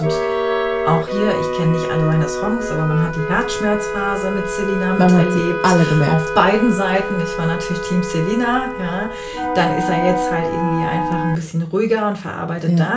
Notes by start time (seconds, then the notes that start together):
0.00 A#3 G4 C#5 E5
1.05 B3 F#4 B4 D#5
2.08 B2
2.56 G#4
2.85 A4
3.08 E3 G#4 E5
9.32 B3 D#4 F#5
10.34 E4 G#5
10.86 D#4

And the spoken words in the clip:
Und auch hier, ich kenne nicht alle seine Songs, aber man hat die Herzschmerzphase mit Selina man miterlebt. alle gemerkt. Auf beiden Seiten. Ich war natürlich Team Selina, ja. Dann ist er jetzt halt irgendwie einfach ein bisschen ruhiger und verarbeitet ja.